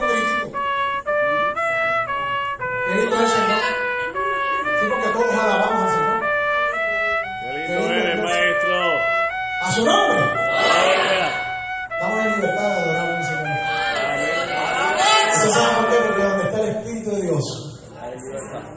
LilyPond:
\new Staff \with { instrumentName = "trumpet" } { \time 4/4 \tempo 4 = 116 d''4 cis''4 d''4 e''4 | cis''4 b'4 a'4 b'4 | cis''4 d''8 cis''8 b'4 a'4 | d''4 e''4 fis''2 |
d''4 e''4 fis''4 d''4 | e''4 fis''2 e''4 | fis''2 g''4 e''4 | fis''4 e''4 d''2 | }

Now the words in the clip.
un gritito. Qué lindo es el Señor. Sí, porque todos alabamos al Señor. Qué lindo eres, maestro. A su nombre. Estamos en libertad de adorar al Señor. ¿Usted sabe por qué? Porque donde está el Espíritu de Dios,